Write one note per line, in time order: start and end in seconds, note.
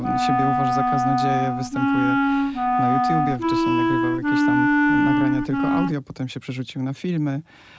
0.00 1.69 B3
1.71 2.52 C#4
2.52 3.37 B3
3.38 4.20 E4
4.20 5.47 D4
5.47 5.90 C#4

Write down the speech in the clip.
On siebie uważa za kaznodzieję, występuje na YouTubie, wcześniej nagrywał jakieś tam nagrania tylko audio, potem się przerzucił na filmy.